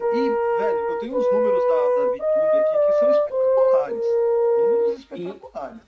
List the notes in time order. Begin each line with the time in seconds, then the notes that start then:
0.00 A#4
1.11 B4
2.19 D#5
2.73 D5
3.30 C5
3.87 A#4